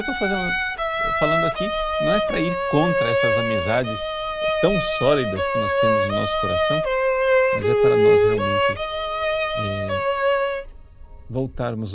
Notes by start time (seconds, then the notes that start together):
0.00 F#5
0.78 E5
1.55 D#5
2.29 C#5
3.84 D#5
5.36 C#5
6.09 D#5
6.84 C5
7.61 G#4
8.37 C#5
8.75 D#5
9.88 C#5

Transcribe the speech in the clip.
estou falando aqui não é para ir contra essas amizades tão sólidas que nós temos no nosso coração, mas é para nós realmente é, voltarmos